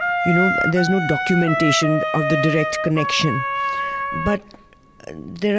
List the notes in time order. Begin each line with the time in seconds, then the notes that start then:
0.00 F5
0.75 F#5
1.47 E5
1.82 D#5
2.95 C#5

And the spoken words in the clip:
You know, there's no documentation of the direct connection. But uh, there